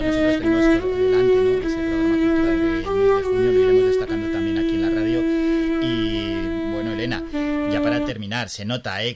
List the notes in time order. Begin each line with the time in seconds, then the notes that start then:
0.00 D#4
0.43 E4
0.79 F#4
1.62 E4
2.84 G4
3.22 F#4
4.07 E4
7.32 D4